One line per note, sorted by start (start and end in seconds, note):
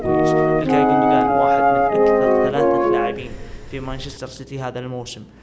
0.00 0.64 D#3
0.00 0.64 A#3
0.00 0.62 F#4
0.00 0.64 D#5
0.64 1.26 C4
0.64 1.27 D#4
0.64 2.20 G#4
0.64 1.27 F#5
1.26 1.88 C#4
1.26 1.90 C#4
1.26 1.89 F5
1.89 2.54 G#3
1.89 2.52 C4
1.89 2.51 D#5
2.20 2.52 F#4
2.53 2.83 A#3
2.53 2.84 C#4
2.53 3.17 F4
2.53 3.17 C#5
2.83 3.14 G#3
2.83 3.15 F4